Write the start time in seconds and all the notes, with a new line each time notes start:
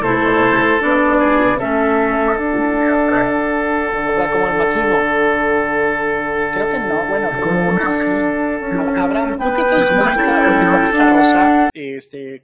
0.00 A3 E4 A4 C5
0.79 B3 D4 D5
1.18 G#4
1.58 A3 C#4 A4 E5
2.35 D4 F#5
3.92 D3
7.83 D4
8.60 C#4
9.37 B3 B4 G5
10.14 C#4 E4 A4
10.91 D4 F#5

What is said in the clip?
que se conoce, hasta donde yo sé, como masculinidad frágil. O sea, como el machismo. Creo que no. Bueno, Es creo como que sí. Ab- Abraham, tú que usando una ahorita una expresión. camisa rosa, este,